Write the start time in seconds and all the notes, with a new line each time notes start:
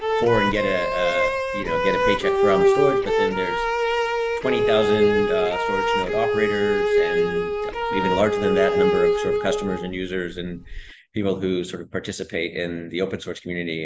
0.00 A4
0.26 B4
0.54 C5
1.65 B4
2.20 G4
3.06 A4
3.31 A#4
4.42 G#4
5.51 A#4
6.07 G#4
7.73 A#4
8.23 G#4